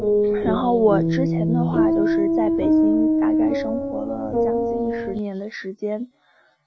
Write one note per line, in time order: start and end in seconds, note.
0.00 0.43 G#3
0.45 0.87 F#3
0.87 1.73 E3
1.74 2.60 E4
2.60 3.46 D#4
3.46 4.32 C#4
4.32 5.18 A#3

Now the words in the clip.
然后我之前的话就是在北京大概生活了将近十年的时间，